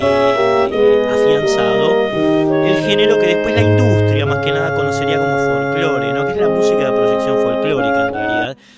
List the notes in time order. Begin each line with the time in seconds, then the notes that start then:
0.00 C#4 G#4 E5
0.34 A#3 G4
0.69 G#3 B3 G#4 D#5
1.40 G3 A#3 A#4
2.11 D#3 D#4 G4
2.48 C#5
2.81 G#3 G#4 C5
3.55 G#2
4.24 C#3 C#4 F5
6.34 G#3 C4 D#5
7.74 C#4 F5
8.12 D#4 F#5